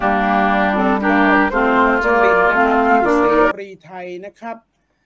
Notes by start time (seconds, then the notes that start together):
0.00 G3 A#3 D4 G4
0.74 C4 A4
0.99 D4 G4 A#4
1.49 A3 C4 F4 C5
2.01 A#3 D5
2.52 A3 C4 F5
3.03 A#3 D4 D5
3.26 D#4 A#4